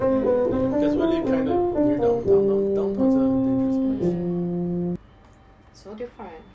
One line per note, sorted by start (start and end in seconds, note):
0.00 0.24 C4
0.24 0.49 B3
0.51 0.72 C4
0.72 0.96 D4
0.99 1.24 E4
1.25 1.48 C4
1.48 1.73 F4
1.74 1.99 D4
1.99 2.23 A#3
2.25 2.97 G3
2.97 3.96 C4
4.00 4.96 F3